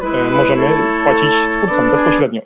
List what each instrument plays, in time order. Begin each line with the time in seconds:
0.00 bassoon G#3, clarinet E4, flute B4, oboe B4
0.55 bassoon A3, oboe A4, flute C#5
1.66 bassoon B3, clarinet D4, flute D5
1.95 oboe G#4